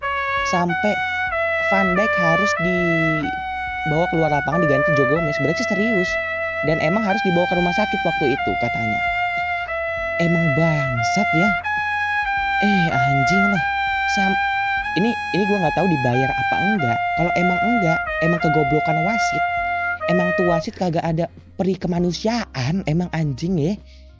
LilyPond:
\new Staff \with { instrumentName = "trumpet" } { \time 4/4 \tempo 4 = 93 cis''4 fis''4 e''4 d''4 | e''4 fis''2 d''4 | e''2. g''4~ | g''4 f''2 e''4~ |
e''4 f''4 gis''4 g''4 | f''4 g''2 gis''4~ | gis''4 g''4 f''2 | dis''8 f''2~ f''8 dis''4 | }